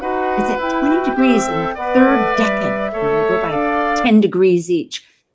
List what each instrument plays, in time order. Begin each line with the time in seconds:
0.00 bassoon D#4, clarinet F#4, oboe B4, flute F#5
0.58 bassoon E4, clarinet E4, flute G5
0.87 clarinet F#4
1.14 bassoon C4, clarinet G4, oboe E5
1.46 clarinet A4
1.74 bassoon B3, clarinet B4, oboe D5, flute F#5
2.04 bassoon A3
2.34 bassoon G3, flute E5
2.92 bassoon A3, clarinet A4, oboe C#5
3.49 bassoon D4, oboe D5, flute F5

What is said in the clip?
It's at 20 degrees in the third decan. You know, they go by 10 degrees each,